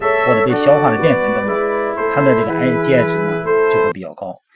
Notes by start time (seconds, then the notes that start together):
0.00 A3 A4 C#5 E5
0.47 D4 F#4 A4 D5
0.98 B3 B4
1.45 G#3 E4
1.96 A3 A4 C5
2.46 E3 G#4 B4
3.43 A3 A4 C5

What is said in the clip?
或者被消化的淀粉等等，它的这个 I GI 值呢 就会比较高。